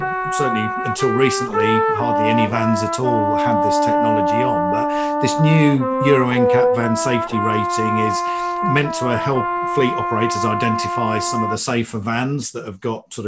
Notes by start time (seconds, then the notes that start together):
0.00 F#4
0.98 G4
1.53 A4
1.99 D4
2.52 E4
3.02 D4
5.78 C4
6.34 B3
6.80 E4
7.31 F4
8.82 E4
9.35 F4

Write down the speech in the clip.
certainly until recently hardly any vans at all had this technology on. But this new Euro NCAP van safety rating is meant to help fleet operators identify some of the safer vans that have got sort